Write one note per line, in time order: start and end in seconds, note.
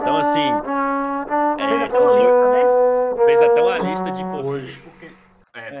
0.00 0.63 D4
0.64 1.27 C#4
1.27 1.58 D4
1.58 1.89 C#4
1.90 3.16 B3
3.16 3.79 A#3
3.81 4.44 F#3